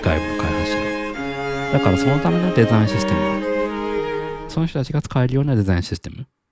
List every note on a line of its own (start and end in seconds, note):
0.00 1.14 G#3
0.00 1.13 D#4
0.00 1.15 C5
0.00 1.12 G#5
1.12 1.71 C#3
1.12 2.28 C#4
1.12 2.86 G#4
1.12 2.26 F5
1.71 2.27 C#4
2.28 2.85 C4
2.28 4.57 D#4
2.28 2.85 D#5
2.85 3.41 G3
2.85 3.39 A#4
2.85 3.40 C#5
3.39 3.97 G#3
3.39 4.52 G#4
3.39 3.69 C5
3.69 4.53 A#4
3.97 4.54 D#3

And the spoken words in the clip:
外部の開発者が。だからそのためのデザインシステムを、その人たちが使えるようなデザインシステム